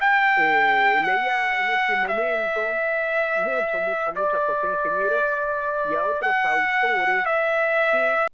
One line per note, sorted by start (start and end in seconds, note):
0.00 1.03 G5
1.03 2.06 F#5
2.07 4.14 E5
4.15 6.22 D5
6.22 7.25 F#5
7.25 8.28 E5